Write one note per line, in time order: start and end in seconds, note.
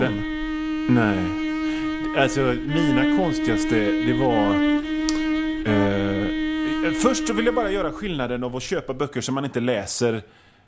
0.00 2.68 D#4
2.69 3.22 D4
3.22 4.29 D#4
4.29 4.82 D4
4.83 5.63 D#4
5.67 5.91 D4
5.91 8.05 D#4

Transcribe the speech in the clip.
Den- nej. Alltså mina konstigaste, det var... Eh, först vill jag bara göra skillnaden av att köpa böcker som man inte läser.